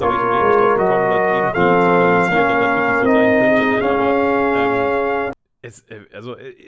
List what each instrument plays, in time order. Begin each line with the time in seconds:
0.00 tuba A#3, trombone F4, horn A#4, trumpet C#5
0.40 tuba G#3
0.77 tuba F#3, trombone F#4, trumpet D#5
1.51 tuba F3, trombone C4, horn A4, trumpet F5
2.29 tuba A#3, trombone C#4, horn A#4
3.01 tuba C4, trombone D#4, trumpet D#5
3.47 horn G#4
3.79 trombone C#4, tuba C#4, trumpet F5